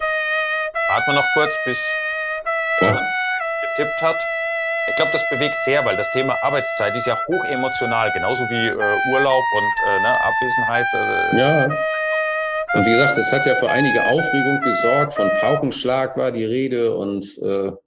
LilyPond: \new Staff \with { instrumentName = "trumpet" } { \time 4/4 \tempo 4 = 123 dis''4. e''8 fis''4 dis''4~ | dis''4 e''4 fis''4 e''4~ | e''1~ | e''2. fis''4~ |
fis''2 g''4 ais''4 | a''2 g''2 | dis''2 f''4 fis''4 | gis''4 fis''4 e''4 dis''4 | }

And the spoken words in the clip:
Warten wir noch kurz, bis er getippt hat. Ich glaube, das bewegt sehr, weil das Thema Arbeitszeit ist ja hoch emotional, genauso wie äh, Urlaub und äh, ne, Abwesenheit. Äh, ja. Und wie gesagt, es hat ja für einige Aufregung gesorgt. Von Paukenschlag war die Rede und äh,